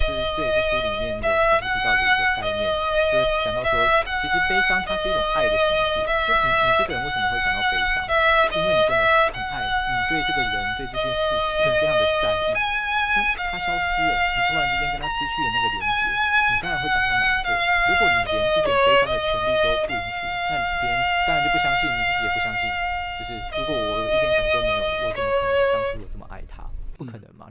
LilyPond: \new Staff \with { instrumentName = "violin" } { \time 4/4 \tempo 4 = 74 dis''4. e''8 fis''4 dis''4~ | dis''8 e''8 fis''4 dis''4. e''8~ | e''8 fis''4. e''8 dis''8 e''8 fis''8~ | fis''4. dis''2 gis''8~ |
gis''8 f''2 ais''4 gis''8~ | gis''8 fis''4 f''4 dis''8 cis''8 dis''8~ | dis''8 f''2.~ f''8~ | f''4 dis''2 cis''4 | }